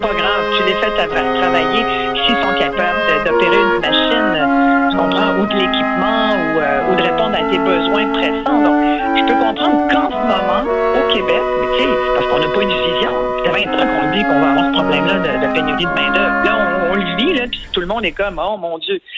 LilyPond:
<<
  \new Staff \with { instrumentName = "flute" } { \time 4/4 \tempo 4 = 110 dis''2 fis''2 | f''4 dis''4 cis''4 dis''4 | f''4 dis''2.~ | dis''8 e''2. fis''8~ |
fis''8 g''4 fis''4 e''8 d''8 e''8~ | e''8 dis''2.~ dis''8~ | dis''4 fis''4 f''4 dis''4~ | dis''4 cis''2. | }
  \new Staff \with { instrumentName = "oboe" } { \time 4/4 c''2 dis''2 | cis''4 c''4 ais'4 gis'8 fis'8 | f'4 ais'4 gis'2~ | gis'4. a'2~ a'8~ |
a'2~ a'8 b'4 cis''8~ | cis''8 b'2.~ b'8~ | b'4 gis'2 ais'4 | gis'8 fis'8 f'2. | }
  \new Staff \with { instrumentName = "clarinet" } { \time 4/4 gis'1~ | gis'2 f'4 dis'4 | cis'2 c'2 | b4. cis'2 d'8~ |
d'8 e'4 d'8 cis'8 b4 fis'8~ | fis'1~ | fis'4 dis'4 cis'2 | c'4 gis2. | }
  \new Staff \with { instrumentName = "bassoon" } { \time 4/4 gis2 c2 | cis4 gis4 ais4 c'4 | cis'4 fis4 gis2~ | gis8 e4 a2 d'8~ |
d'8 cis'4 d'4 gis4 ais8~ | ais8 b2.~ b8~ | b4 c'4 cis'4 fis4 | gis4 cis2. | }
>>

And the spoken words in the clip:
pas grave. Tu les fais travailler s'ils sont capables d'opérer une machine tu comprends, ou de l'équipement ou, euh, ou de répondre à tes besoins pressants. Donc, je peux comprendre qu'en ce moment, au Québec, mais tu sais, c'est parce qu'on n'a pas eu de vision. C'est 20 ans qu'on le dit qu'on va avoir ce problème-là de, pénurie de main-d'œuvre. Là, on, le vit, là, puis tout le monde est comme Oh mon Dieu,